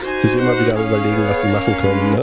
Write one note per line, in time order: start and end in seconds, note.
0.00 0.75 D#4
0.00 0.72 F#4
0.00 0.73 C5
0.00 0.38 G#5
0.38 0.74 F#5
0.74 1.09 C#4
0.74 1.46 G#4
0.74 1.81 C#5
0.74 2.19 F5
1.09 1.46 B3
1.49 1.83 A#3
1.49 2.19 C#4
1.81 2.19 G#3
1.81 2.17 B4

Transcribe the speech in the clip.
sich immer wieder am überlegen, was sie machen können. Ne?